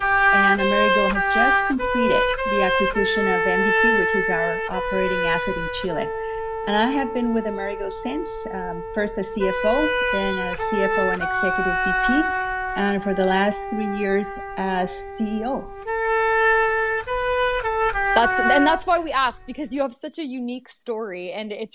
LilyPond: \new Staff \with { instrumentName = "oboe" } { \time 4/4 \tempo 4 = 102 g'4 c''4 g'4 b'4 | c''4 a'2. | b'2 a'2~ | a'1 |
b'2 a'4 fis'4~ | fis'2 g'2~ | g'2. a'4~ | a'4 b'4 a'8 g'8 fis'4 | }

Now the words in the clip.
and Amerigo had just completed the acquisition of MVC, which is our operating asset in Chile. And I have been with Amerigo since, um, first as CFO, then as CFO and executive VP, and for the last three years as CEO. That's and that's why we ask because you have such a unique story and it's